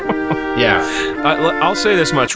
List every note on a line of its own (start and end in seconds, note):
0.00 1.14 D#4
0.00 1.13 G4
0.00 1.16 A#4
1.14 2.27 D4
1.14 2.27 F4
1.14 1.71 A4
1.14 2.27 F5
1.73 2.27 B4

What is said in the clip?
Yeah. I, I'll say this much: